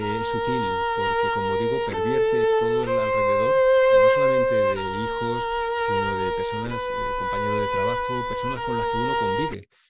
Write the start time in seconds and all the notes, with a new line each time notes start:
0.00 A#4
1.92 A4
2.86 C5
4.75 A#4
6.70 B4
8.55 A#4